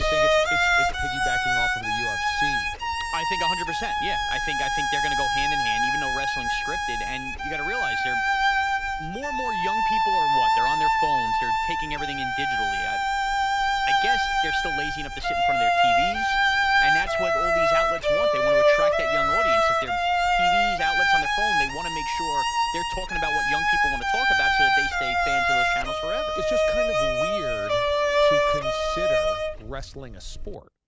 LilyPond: \new Staff \with { instrumentName = "violin" } { \time 4/4 \tempo 4 = 65 dis''8 f''8 fis''4 gis''4 ais''4 | gis''1 | g''2 a''2~ | a''4 g''2.~ |
g''8 f''4 g''4 e''4 d''8~ | d''8 e''4 f''4 g''8 gis''8 ais''8~ | ais''4 gis''4 g''4 f''4 | dis''2 d''4 dis''4 | }